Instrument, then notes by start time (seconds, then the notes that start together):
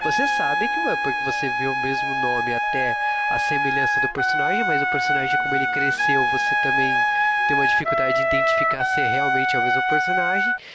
trumpet
0.00 G#5
4.16 F#5
5.97 G#5
7.84 E5
8.78 F#5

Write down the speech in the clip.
Você sabe que é porque você viu o mesmo nome até a semelhança do personagem, mas o personagem, como ele cresceu, você também tem uma dificuldade de identificar se realmente é o mesmo personagem.